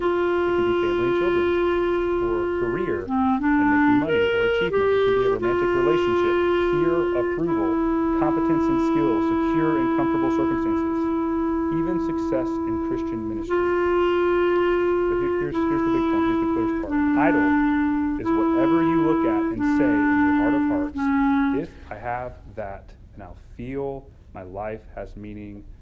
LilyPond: \new Staff \with { instrumentName = "clarinet" } { \time 4/4 \tempo 4 = 89 f'1~ | f'8 c'8 d'4 ais'4 g'4 | f'2. e'4~ | e'1~ |
e'1 | f'2. e'4~ | e'4 d'2 e'4~ | e'4 d'2 cis'4 | }